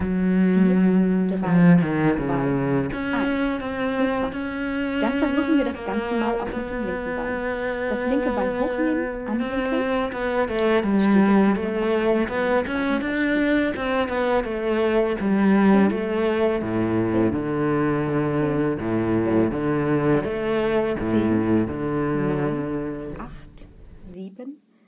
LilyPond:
\new Staff \with { instrumentName = "cello" } { \time 4/4 \tempo 4 = 83 fis2 f8 dis8 cis4 | cis'4 c'4 cis'2 | ais4 b2.~ | b4 c'4 b8 a8 g4 |
a4 b8 cis'8 d'4 c'8 b8 | a4 g4 a4 a,4 | d2 a,4 d4 | a4 a,4 d2 | }